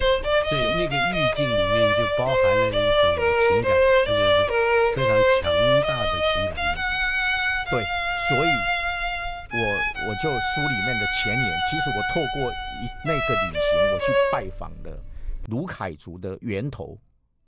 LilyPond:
\new Staff \with { instrumentName = "violin" } { \time 4/4 \tempo 4 = 133 c''8 d''8 dis''4 f''8 dis''8 d''4~ | d''4 c''4 d''4 ais'4 | c''4 d''4 ais'4 c''4 | d''4 dis''4. f''8 fis''4~ |
fis''4 f''2.~ | f''4 gis''4 fis''2~ | fis''1~ | fis''4 e''4 d''4 cis''4 | }